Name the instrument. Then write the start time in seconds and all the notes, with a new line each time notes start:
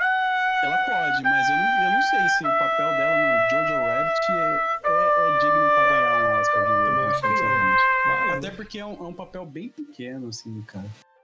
trumpet
0.00 F#5
1.23 G5
2.43 E5
4.83 D5
7.22 C5